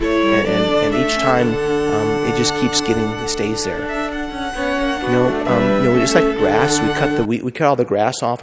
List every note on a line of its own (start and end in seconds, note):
0.00 0.21 A3
0.00 0.44 E4
0.00 4.54 A4
0.00 0.44 C#5
0.21 0.44 G3
0.44 0.69 F#3
0.44 1.12 D4
0.44 0.90 D5
0.70 0.92 D3
0.91 1.37 A3
0.91 1.35 E5
1.14 1.35 C#4
1.35 3.61 D3
1.35 4.53 D4
1.35 3.85 F#5
3.61 4.29 D4
3.88 4.11 E5
4.11 5.44 F#5
4.30 4.53 C#4
4.54 4.77 B3
4.54 4.96 C#4
4.54 5.00 C#5
4.78 5.01 A#3
4.96 5.23 B3
4.96 5.87 D4
4.96 5.43 F#4
5.23 5.46 A3
5.43 5.91 G3
5.43 5.89 B4
5.43 6.35 E5
5.90 6.36 A3
5.90 6.36 C#4
5.90 7.25 A4
6.36 7.25 D3
6.36 7.25 D4
6.36 7.25 F#5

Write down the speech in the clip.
And, and, and each time um, it just keeps getting, it stays there. You know, um, you know, it's like grass. We cut the we cut all the grass off.